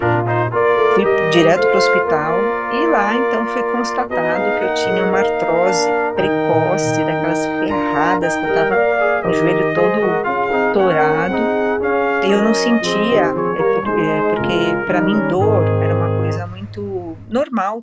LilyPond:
<<
  \new Staff \with { instrumentName = "trumpet" } { \time 4/4 \tempo 4 = 117 ais'8 c''8 d''4 dis''4 f''4 | d''1 | dis''8 f''8 fis''4 f''2 | g''2. ais''4 |
g''4 f''4 dis''2 | f''4 fis''2 f''4 | dis''2 cis''4 c''4 | ais'2 gis'2 | }
  \new Staff \with { instrumentName = "horn" } { \time 4/4 f'4 ais'2 c''4 | ais'1 | fis'8 gis'8 ais'2.~ | ais'1~ |
ais'8 dis''8 d''4 ais'4 c''8 ais'8 | gis'4 ais'4 gis'2 | ais'4 gis'8 g'8 gis'8 ais'8 dis'4 | f'4 dis'8 cis'8 c'2 | }
  \new Staff \with { instrumentName = "trombone" } { \time 4/4 d'8 dis'8 f'4 g'4 f'4~ | f'1 | dis'2. d'4 | dis'2. f'4 |
dis'8 ais'4 gis'8 g'4 gis'8 fis'8 | f'8 dis'8 cis'4 dis'4 cis'4~ | cis'4 c'4. ais8 gis4~ | gis4 g4 dis2 | }
  \new Staff \with { instrumentName = "tuba" } { \time 4/4 ais,4 ais8 a8 g4 a4 | ais1 | b4 ais8 gis8 ais2 | dis2 dis'4 d'4 |
dis'8 g8 ais4 dis4 gis4 | cis'8 c'8 ais4 c'4 cis'4 | fis4 f8 dis8 f8 g8 gis4 | cis4 dis4 gis,2 | }
>>